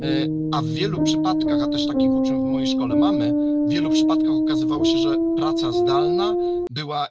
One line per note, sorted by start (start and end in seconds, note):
0.00 0.95 D#3
0.97 1.44 D#4
1.45 1.92 D4
1.94 2.89 C4
2.89 3.81 D4
3.81 4.76 D#4
4.78 5.71 E4
5.71 6.67 F4